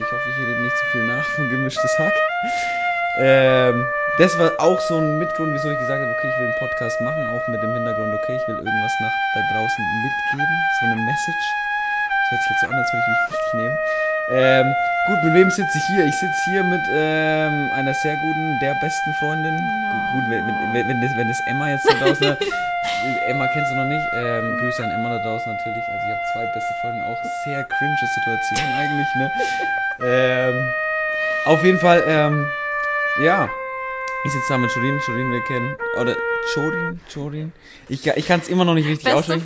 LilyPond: \new Staff \with { instrumentName = "trumpet" } { \time 4/4 \tempo 4 = 52 d''4. dis''8 f''4 d''4 | dis''2.~ dis''8 g''8~ | g''8 gis''8 g''8 gis''4 g''8 f''8 dis''8~ | dis''8 f''4 g''2~ g''8~ |
g''2.~ g''8 f''8~ | f''4 dis''8 f''2~ f''8 | g''2 dis''2 | d''4 c''2 ais'4 | }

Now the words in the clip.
Ich hoffe, ich rede nicht zu viel nach von gemischtes Hack. Ähm, das war auch so ein Mitgrund, wieso ich gesagt habe, okay, ich will einen Podcast machen, auch mit dem Hintergrund, okay, ich will irgendwas nach da draußen mitgeben, so eine Message. Das hört sich jetzt so an, als würde ich mich wichtig nehmen. Ähm, gut, mit wem sitze ich hier? Ich sitze hier mit ähm, einer sehr guten, der besten Freundin. Gu- Gut, wenn, wenn, wenn, das, wenn das Emma jetzt da draußen hat. Emma kennst du noch nicht. Ähm, Grüße an Emma da draußen natürlich. Also ich habe zwei beste Freundinnen, auch sehr cringe Situation eigentlich. Ne? ähm, auf jeden Fall, ähm, ja. Ich sitze da mit Jorin. Jorin wir kennen. Oder Jorin? Jorin? Ich, ich kann es immer noch nicht richtig Beste aussprechen.